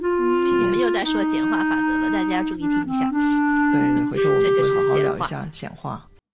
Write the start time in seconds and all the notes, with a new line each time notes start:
0.00 F4
1.01 D#4
2.57 D4
2.85 C4
3.10 D4
4.13 G4